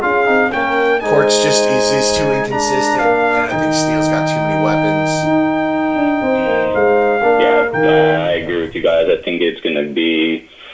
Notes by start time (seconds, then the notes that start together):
0.00 C#4 F4 G#4 F5
0.25 C4 D#4
0.52 A#3 C#4 A#4 G5
0.99 G#3 D#4 C5 G#5
2.50 D4 A#4 A#5
2.98 A#3 F5
3.49 D#3 D#4 G5
5.22 D#4
5.96 D4
6.21 C4 C5
6.46 A#3
6.74 G#3 F5
7.22 A#3 D4 A#4
7.67 A#3 G5
7.73 D#3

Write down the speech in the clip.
Court's just he's he's too inconsistent, and I think Steele's got too many weapons. Yeah, I, I agree with you guys. I think it's going to be